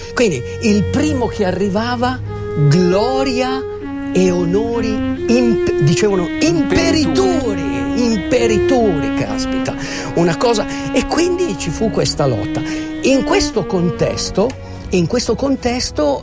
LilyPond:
\new Staff \with { instrumentName = "viola" } { \time 4/4 \tempo 4 = 133 ais'1~ | ais'4 gis'2.~ | gis'8 cis'2 c'4 f'8~ | f'4. dis'4 cis'4 c'8~ |
c'8 cis'4. dis'8 f'4 cis'8~ | cis'8 c'4 cis'2~ cis'8~ | cis'2. dis'4~ | dis'4 d'4 ais2 | }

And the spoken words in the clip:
Quindi il primo che arrivava, gloria e onori imp- dicevano imperituri, imperituri, caspita, una cosa. E quindi ci fu questa lotta. In questo contesto, in questo contesto